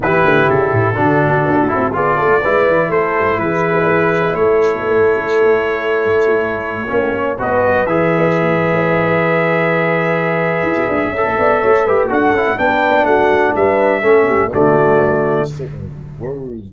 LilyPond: <<
  \new Staff \with { instrumentName = "trumpet" } { \time 4/4 \tempo 4 = 124 b'4 a'2. | d''2 c''4 b'4~ | b'4 cis''2.~ | cis''2.~ cis''16 dis''8.~ |
dis''16 e''2.~ e''8.~ | e''1~ | e''4 fis''4 g''4 fis''4 | e''2 d''2 | }
  \new Staff \with { instrumentName = "horn" } { \time 4/4 g'2 fis'2 | gis'8 a'8 b'4 a'4 gis'4~ | gis'4 a'2.~ | a'2~ a'16 cis''4 b'8.~ |
b'1~ | b'2. a'8 d''8 | cis''8 b'8 a'4 b'4 fis'4 | b'4 a'8 g'8 fis'2 | }
  \new Staff \with { instrumentName = "trombone" } { \time 4/4 e'2 d'4. e'8 | f'4 e'2.~ | e'1~ | e'2~ e'16 cis'4 fis'8.~ |
fis'16 gis'2.~ gis'8.~ | gis'2. a'4~ | a'8 g'8 fis'8 e'8 d'2~ | d'4 cis'4 a2 | }
  \new Staff \with { instrumentName = "tuba" } { \time 4/4 e8 d8 cis8 a,8 d4 d'8 c'8 | b8 a8 gis8 e8 a4 e4~ | e4 a2.~ | a2~ a16 ais4 b8.~ |
b16 e2.~ e8.~ | e2 e'8 d'8 cis'8 b8 | a4 d'8 cis'8 b4 a4 | g4 a4 d2 | }
>>